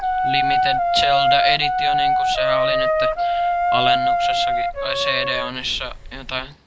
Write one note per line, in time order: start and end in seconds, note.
0.00 0.78 F#5
0.78 1.56 F5
1.59 2.35 F#5
2.35 3.14 D#5
3.15 4.73 F5
4.73 5.52 C#5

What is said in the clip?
Limited Zelda Editionin, kun sehän oli nyt alennuksessakin kai CD-onissa jotain